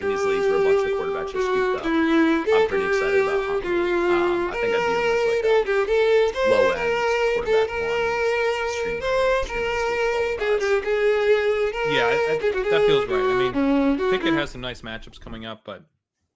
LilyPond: \new Staff \with { instrumentName = "violin" } { \time 4/4 \tempo 4 = 133 g'2. fis'4 | e'4. a'8 g'2 | f'2 ais'2 | a'8 g'8 a'4 c''4 ais'4~ |
ais'8 a'8 ais'2. | c''4 ais'2 gis'8 g'8 | gis'2 ais'4. gis'16 fis'16 | gis'4 fis'4 cis'4 fis'8 e'8 | }